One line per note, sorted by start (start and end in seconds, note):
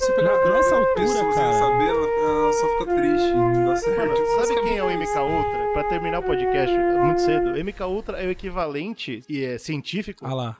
0.00 0.95 C5
0.95 1.87 G#4
1.87 2.83 A#4
2.85 3.81 F4
3.81 4.77 A#4
4.78 6.19 G#4
6.19 6.65 F#4
6.65 7.60 F4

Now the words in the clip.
Você pegar Na- droga nessa altura, pessoa cara- sem saber, ela, ela só fica triste, não dá certo. Mano, Tipo, sabe quem é o MK. Ultra? Pra terminar o podcast muito cedo, MK Ultra é o equivalente e é científico Ah